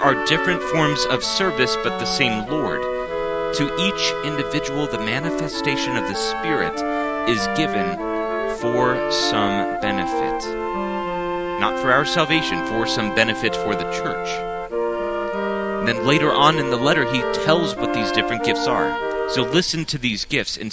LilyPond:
<<
  \new Staff \with { instrumentName = "flute" } { \time 4/4 \tempo 4 = 98 d''2 e''4 fis''4 | dis''4 e''2.~ | e''4 a''4 g''4 f''8 e''8 | f''4 e''4 d''4 f''4 |
g''4 a''2 g''4~ | g''2 f''2 | d''4 dis''4 c''4 d''4~ | d''8 dis''8 f''2 dis''4 | }
  \new Staff \with { instrumentName = "oboe" } { \time 4/4 a'4 b'4 cis''2 | b'1~ | b'4 a'8 b'8 cis''4 d''4~ | d''4 cis''4 a'2 |
c''1~ | c''1 | ais'2 c''4 ais'4~ | ais'4 c''4 ais'2 | }
  \new Staff \with { instrumentName = "clarinet" } { \time 4/4 fis'2 a'2 | fis'4 gis'2.~ | gis'8 fis'8 e'4 a'2 | ais'8 g'8 e'8 f'16 g'16 f'2 |
e'4 f'2. | e'2 a'2 | f'4 g'4 f'2 | g'4 f'4 d'4 g'4 | }
  \new Staff \with { instrumentName = "bassoon" } { \time 4/4 d'8 cis'8 b4 a4 fis4 | b4 e2. | e'8 d'8 cis'4 a4 d'4 | g4 a4 d4 d'4 |
c'8 ais8 a8 g8 f4 c'4 | c2 f2 | ais8 gis8 g4 a4 ais4 | a8 g8 d'4 ais4 dis4 | }
>>